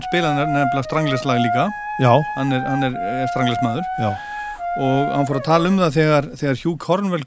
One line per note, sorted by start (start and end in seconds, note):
0.00 0.38 F#5
0.38 0.80 F5
0.81 1.23 D#5
1.23 1.64 F5
1.64 2.47 G#5
2.48 2.89 G5
2.92 3.75 F5
3.75 4.15 F#5
4.15 4.56 G#5
4.57 5.29 F5
5.29 5.39 D#5
5.39 5.80 C#5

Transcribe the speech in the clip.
spilaði nefnilega Strangless-lag líka. Já. Hann er, hann er, er Strangless-maður. Já. Og hann fór að tala um það þegar, þegar Hugh Cornwell